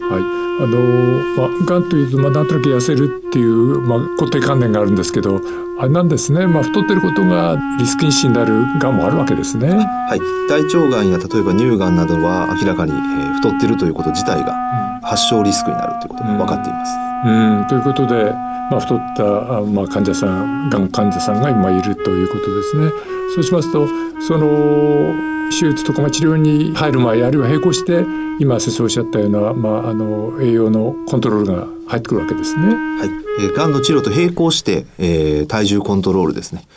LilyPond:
\new Staff \with { instrumentName = "clarinet" } { \time 4/4 \tempo 4 = 56 f'2 fis'4 f'4~ | f'2 dis'4 cis'4~ | cis'4 b8 fis'4 e'8 dis'4 | cis'4 b4 ais4 b4~ |
b2~ b8 cis'4 b8~ | b8 gis'4 fis'8 e'8 dis'4.~ | dis'4 e'8 fis'8 dis'8 e'4.~ | e'2 dis'4 gis'4 | }